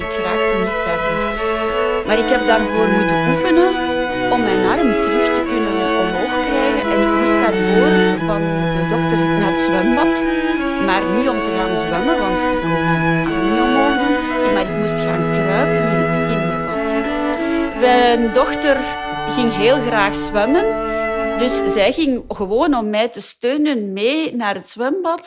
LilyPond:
<<
  \new Staff \with { instrumentName = "violin" } { \time 4/4 \tempo 4 = 88 e''2. fis''4 | gis''4 fis''2 e''4 | fis''2 e''4 fis''4 | gis''1~ |
gis''8 fis''2 gis''4 fis''8~ | fis''4 e''2.~ | e''2~ e''8 fis''4.~ | fis''2 e''2 | }
  \new Staff \with { instrumentName = "violin" } { \time 4/4 cis''4 b'4 cis''4 b'4~ | b'2~ b'8 a'8 gis'4 | cis''4 b'2 a'4 | b'2.~ b'8 cis''8~ |
cis''4. b'2 cis''8~ | cis''8 b'4 gis'2~ gis'8~ | gis'8 a'2.~ a'8~ | a'2.~ a'8 g'8 | }
  \new Staff \with { instrumentName = "viola" } { \time 4/4 a'4 b'4 a'4 dis'4 | e'2 dis'4 e'4~ | e'4 dis'4 e'4 dis'4 | e'1~ |
e'4. dis'4 e'4.~ | e'8 dis'4 b2~ b8~ | b8 cis'8 d'8 e'8 cis'8 d'4.~ | d'2. cis'4 | }
  \new Staff \with { instrumentName = "cello" } { \time 4/4 a4. gis8 a8 b8 a8 gis8 | fis8 e8 b4 b,4 cis'8 b8 | a4 b8 a8 gis4 fis4 | e2 e'4 dis'8 cis'8 |
b8 a4 b4 e4 a8~ | a8 b4 e2~ e8~ | e8 a8 b8 cis'8 a8 d'4. | d2 a2 | }
>>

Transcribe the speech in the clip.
Ik raakte niet verder. Maar ik heb daarvoor moeten oefenen om mijn arm terug te kunnen omhoog krijgen. En ik moest daarvoor van de dokter naar het zwembad. Maar niet om te gaan zwemmen, want ik kon mijn arm niet omhoog doen. Maar ik moest gaan kruipen in het kinderbad. Mijn dochter ging heel graag zwemmen. Dus zij ging gewoon om mij te steunen mee naar het zwembad.